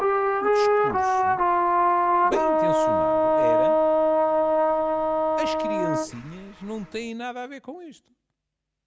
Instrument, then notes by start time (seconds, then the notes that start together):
trombone
0.00 G4
0.44 G#4
0.93 F#4
1.38 F4
2.34 D#4